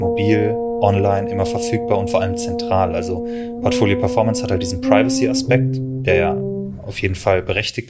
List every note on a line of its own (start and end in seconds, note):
0.00 3.62 A#3
3.62 4.82 B3
4.82 5.43 C4
5.47 6.07 C3
6.07 6.67 G3